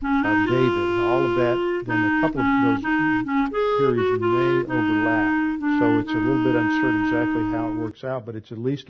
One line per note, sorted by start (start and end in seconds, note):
0.01 0.22 C#4
0.22 0.45 D#4
0.45 1.85 F4
1.86 2.32 D#4
2.33 2.80 C#4
2.81 3.24 D#4
3.24 3.47 C#4
3.50 3.94 G#4
3.94 4.17 F#4
4.18 4.65 F4
4.66 5.58 D#4
5.58 6.04 D4
6.04 7.90 D#4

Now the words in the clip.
of David. And all of that, then a couple of those periods may overlap. So it's a little bit uncertain exactly how it works out, but it's at least